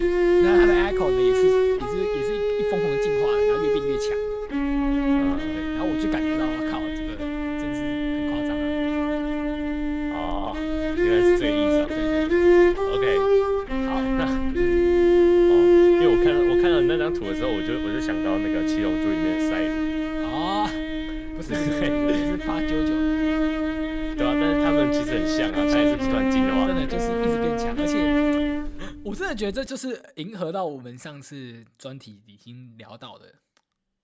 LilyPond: \new Staff \with { instrumentName = "viola" } { \time 4/4 \tempo 4 = 67 f'4 fis'4 gis'2~ | gis'4 cis'4 dis'2 | d'2.~ d'8. dis'16~ | dis'16 f'8 d'8 dis'8 f'8 g'4 c'8.~ |
c'16 f'2. dis'8.~ | dis'1 | d'4 dis'2 d'4 | dis'8 d'8 c'4 ais4 d'4 | }